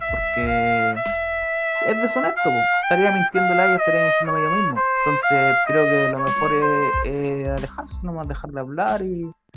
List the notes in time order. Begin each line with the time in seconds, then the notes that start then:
0.00 E5
0.47 F5
0.95 E5
2.36 F5
2.82 G5
3.34 F5
3.78 D#5
4.25 C#5
4.75 C5
5.22 F5
5.66 D#5
6.17 C#5
6.61 C5